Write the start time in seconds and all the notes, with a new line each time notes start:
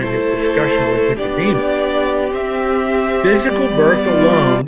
0.00 A3 E4 A4 C5
1.16 B3 D4 G4 D5
2.30 C4 E5
3.47 G3 B3 D5
4.05 F4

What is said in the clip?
in his discussion with Nicodemus. Physical birth alone